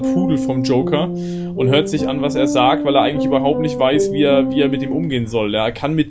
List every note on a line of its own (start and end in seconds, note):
0.00 0.78 C4
0.78 1.55 F3
1.55 1.94 G3
1.98 2.33 C4
2.33 3.11 D4
3.13 3.51 C4
3.51 3.90 B3
3.93 4.28 G3
4.28 5.06 C4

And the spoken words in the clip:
Pudel vom Joker und hört sich an, was er sagt, weil er eigentlich überhaupt nicht weiß, wie er, wie er mit dem umgehen soll. Er kann mit